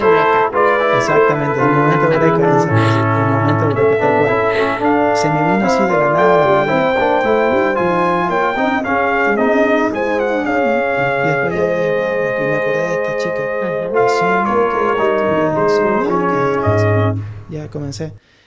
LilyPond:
<<
  \new Staff \with { instrumentName = "trumpet" } { \time 4/4 \tempo 4 = 112 c''4 d''4 c''8 b'4.~ | b'8 a'2~ a'8 e''4~ | e''4 f''2~ f''8 g''8~ | g''2~ g''8 gis''4 g''8~ |
g''8 f''4 dis''4 gis''8 fis''8 f''8~ | f''4. dis''2~ dis''8~ | dis''2 f''4 cis''4~ | cis''4 c''4 cis''4 dis''4 | }
  \new Staff \with { instrumentName = "horn" } { \time 4/4 a'4 b'4 a'2 | gis'4 e'2 a'4~ | a'2 ais'8 c''8 d''4~ | d''8 c''2. cis''8 |
dis''8 gis'2 c''4 cis''8~ | cis''4. c''2~ c''8~ | c''2. ais'4~ | ais'4 gis'2. | }
  \new Staff \with { instrumentName = "trombone" } { \time 4/4 e'4 f'8 e'4. f'4 | e'8 d'8 cis'2~ cis'8 d'8 | e'8 cis'8 d'4. e'8 f'4~ | f'8 e'8 d'8 e'4 f'4. |
dis'8 cis'4 dis'4 gis'4.~ | gis'1~ | gis'2 f'2 | dis'2 cis'2 | }
  \new Staff \with { instrumentName = "tuba" } { \time 4/4 a4 gis4 a4 d4 | e4 a,2 a8 b8 | cis'8 a8 d'4. c'8 ais8 a8 | g8 c'8 ais8 a8 g8 f4 ais8 |
c'8 cis'4 c'4 gis4 cis'8~ | cis'8 cis4 gis2~ gis8~ | gis2 a4 ais8 gis8 | g8 dis8 gis8 fis8 f8 cis8 gis,4 | }
>>